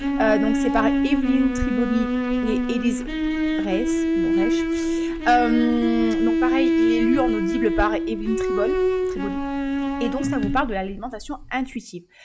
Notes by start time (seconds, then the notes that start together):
0.00 C#4
1.22 B3
3.06 D#4
3.68 E4
5.20 D#4
5.81 E4
8.25 F#4
9.16 C#4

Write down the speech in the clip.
Euh, donc, c'est par Evelyn Triboli et Elise Reis, bon Reich. Euh, donc, pareil, il est lu en audible par Evelyn Tribol, Triboli. Et donc, ça vous parle de l'alimentation intuitive.